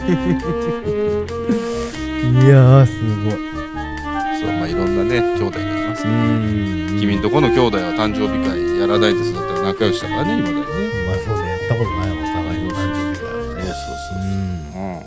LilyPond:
\new Staff \with { instrumentName = "viola" } { \time 4/4 \tempo 4 = 141 c'4 ais4 gis4 ais4~ | ais8 dis'4 d'8 dis'2~ | dis'4. d'8 dis'4 f'4~ | f'4 dis'4 d'4 dis'4~ |
dis'4 f'4 dis'4 c'4 | f'2 g'4 f'8 dis'8 | d'4 ais'4. gis'8 ais'4 | dis'2 d'4 ais4 | }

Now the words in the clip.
いやーすごい。そうまあいろんなね兄弟がいますけど、ん。君んとこの兄弟は誕生日会やらないで育ったら仲良しだからねいまだにね。まあそうね。やったことないわお互いの誕生日会はね。そうそうそう。うん。うん。い